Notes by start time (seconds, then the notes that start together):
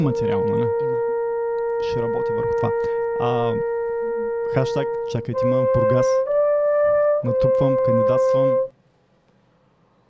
0.00 A#4
5.32 C5
6.26 D5
7.24 C5